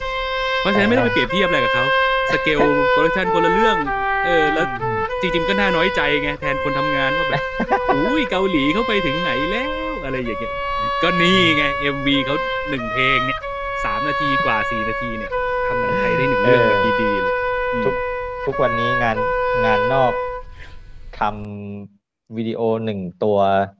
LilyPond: \new Staff \with { instrumentName = "oboe" } { \time 4/4 \tempo 4 = 94 c''4. b'8 c''2 | b'4 a'4 g'4. a'8 | b'2 c''2 | b'4 c''2. |
cis''2. c''4 | dis''4 cis''2. | b'1~ | b'4 cis''4 b'2 | }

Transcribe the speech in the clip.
เพราะฉะนั้นไม่ต้องไปเปรียบเทียบอะไรกับเขา scale production คนละเรื่อง เออ แล้วอืมจริงๆก็น่าน้อยใจไงแทนคนทำงานว่าแบบอุ้ยเกาหลีเขาไปถึงไหนแล้วอะไรอย่างเงี้ย ก็นี่ไง MV เขา หนึ่งเพลงเนี่ยสามนาทีกว่าสี่นาทีเนี่ยทำหนังไทยได้หนึ่งเรื่องเออแบบดีๆเลยอืมทุกทุกวันนี้งานงานนอกทำวิดีโอหนึ่งตัว